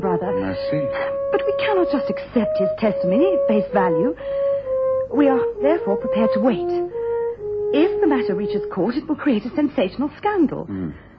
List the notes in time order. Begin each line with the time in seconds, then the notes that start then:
0.00 A4
0.22 B4
0.45 C#5
2.32 D#5
2.79 C#5
3.69 B4
4.17 C#5
4.62 C5
5.09 A#4
5.55 G#4
5.77 A#4
6.00 C5
6.47 F4
6.90 A#4
7.38 G#4